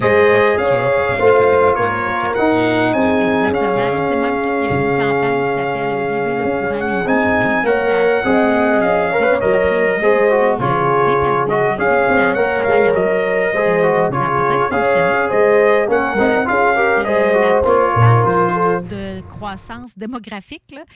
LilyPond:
<<
  \new Staff \with { instrumentName = "trumpet" } { \time 4/4 \tempo 4 = 102 dis''4 f''2 cis''4 | fis''4 gis''4 f''2~ | f''2.~ f''8 fis''8 | gis''4 fis''2 f''4 |
dis''2 cis''4. dis''8 | f''4 fis''8 f''8 dis''2 | cis''4 f''4 dis''4 fis''4 | f''4 dis''4 cis''4 c''4 | }
  \new Staff \with { instrumentName = "horn" } { \time 4/4 c''4 cis''4 c''4 ais'4~ | ais'4 gis'2.~ | gis'1~ | gis'4 cis''4 dis''4. cis''8~ |
cis''4 c''4 gis'2 | cis''2. c''4 | gis'4 cis''4 c''4 ais'4 | gis'8 ais'8 c''4. ais'4 a'8 | }
  \new Staff \with { instrumentName = "trombone" } { \time 4/4 gis'2 f'2 | dis'2 cis'2~ | cis'1 | dis'4 ais'4 gis'4. ais'16 b'16 |
ais'4 gis'8 fis'8 f'4. fis'8 | gis'4 ais'2 gis'8 fis'8 | f'4 gis'2 cis'8 dis'8 | f'8 g'8 gis'8 fis'8 f'2 | }
  \new Staff \with { instrumentName = "tuba" } { \time 4/4 gis4 cis'4 a4 ais4 | dis'4 c'4 cis'2 | cis2. cis'4 | c'4 ais4 c'4 cis'4 |
fis4 gis4 cis2 | cis'8 c'8 ais8 gis8 fis4 gis4 | cis4 cis'4 gis4 ais8 c'8 | cis'4 gis4 ais8 ais,8 f4 | }
>>